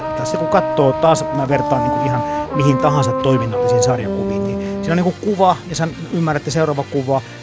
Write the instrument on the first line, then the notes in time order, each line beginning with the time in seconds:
trombone
0.00 D#4
1.48 D4
2.50 C4
3.49 B3
3.99 G3